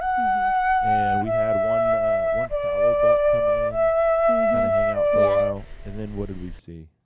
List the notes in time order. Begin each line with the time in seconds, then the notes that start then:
0.00 F#5
1.24 E5
2.50 D5
3.70 E5
4.93 D5